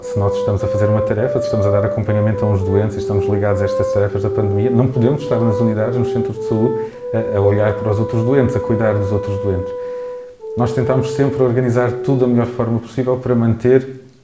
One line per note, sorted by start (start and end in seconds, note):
0.00 0.57 B4
0.57 1.14 C5
1.16 2.03 D5
2.05 2.32 C5
2.32 2.58 B4
2.58 2.87 A4
2.90 3.46 G4
3.46 4.03 C5
4.07 4.91 G4
4.91 5.18 A4
5.18 5.76 B4
5.77 6.33 G4
6.33 6.90 A4
6.91 10.37 B4
10.39 11.51 A4
11.51 12.66 F#4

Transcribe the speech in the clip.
Se nós estamos a fazer uma tarefa, se estamos a dar acompanhamento a uns doentes e estamos ligados a estas tarefas da pandemia, não podemos estar nas unidades, nos centros de saúde, a, a olhar para os outros doentes, a cuidar dos outros doentes. Nós tentamos sempre organizar tudo da melhor forma possível para manter,